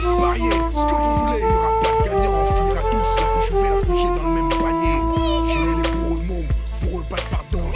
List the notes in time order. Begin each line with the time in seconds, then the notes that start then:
0.00 F4
0.35 E4
0.70 D4
1.38 A4
2.06 G4
2.78 A4
3.48 G4
3.83 F4
4.18 E4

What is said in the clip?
Pariez, ce que vous voulez, y aura pas de gagnant. On finira tous la bouche ouverte, couchés dans le même panier. J'ai les bourreaux de mômes, pour eux pas de pardon.